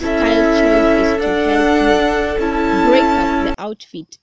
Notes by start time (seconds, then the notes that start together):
0.00 C#4 E4 A4 E5
1.18 D4 F#5
2.38 C#4 E4 A5